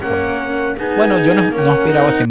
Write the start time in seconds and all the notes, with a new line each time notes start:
0.00 A#3 C#4 A#4 F#5
0.77 B3 D#4 G#4 G#5
1.49 A#3 C#4 A#4
1.56 F#5
1.90 C4 D#4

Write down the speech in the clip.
puede. Bueno, yo no, aspiraba a 100